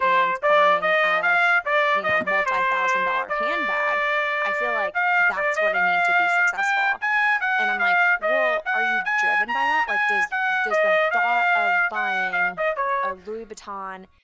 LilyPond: \new Staff \with { instrumentName = "trumpet" } { \time 4/4 \tempo 4 = 146 c''4 d''4 dis''4 f''4 | d''4 dis''8 d''8 c''2 | d''1 | f''4 d''8 dis''8 f''2 |
g''4 gis''4 fis''4 f''4 | dis''4 fis''4 gis''4 ais''4 | gis''4 fis''4 dis''4 f''4~ | f''4 fis''4 f''8 dis''8 cis''4 | }